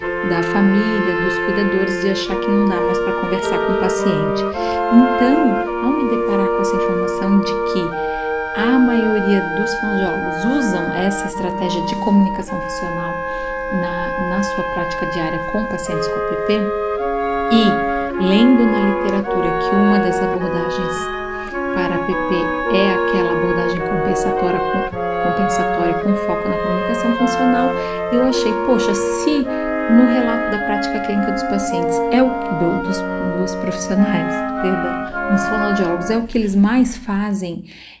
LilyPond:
<<
  \new Staff \with { instrumentName = "flute" } { \time 4/4 \tempo 4 = 53 c''2 d''4 dis''4 | f''4 d''2 g''4~ | g''2 ais''4 gis''4~ | gis''2 dis''4 f''4 |
cis''4 fis''4 gis''2~ | gis''4 fis''4 f''4 dis''4 | f''8 dis''8 cis''4 dis''4 f''4~ | f''4 dis''2 cis''4 | }
  \new Staff \with { instrumentName = "oboe" } { \time 4/4 a'2 ais'2 | c''4 ais'2.~ | ais'2. c''4~ | c''2. cis''4 |
gis'4 cis''4 dis''4 cis''4~ | cis''4. c''8 cis''4 c''4~ | c''4 ais'4 gis'2 | ais'2 gis'8 fis'8 f'4 | }
  \new Staff \with { instrumentName = "clarinet" } { \time 4/4 f'2. g'4 | f'2. dis'4~ | dis'1~ | dis'2 gis'2 |
f'4 fis'2 f'8 dis'8 | f'4 fis'4 gis'2 | a'4 f'4 dis'4 cis'4~ | cis'2 c'4 gis4 | }
  \new Staff \with { instrumentName = "bassoon" } { \time 4/4 f2 ais4 a8 g8 | a4 ais2 dis4~ | dis4 dis'4 g4 gis4~ | gis2. cis'4~ |
cis'8 b8 ais4 b8 gis8 cis'8 b8 | ais4 dis4 f8 fis8 gis8 fis8 | f4 ais4 c'4 cis'8 c'8 | ais8 gis8 fis4 gis4 cis4 | }
>>